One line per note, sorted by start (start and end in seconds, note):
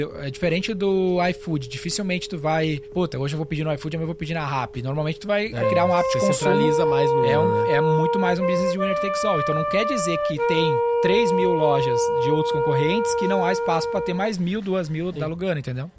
0.00 5.60 G#4
5.60 6.39 C5
6.39 8.38 A#4
8.38 8.77 C5
8.77 10.36 D5
10.36 14.36 A#4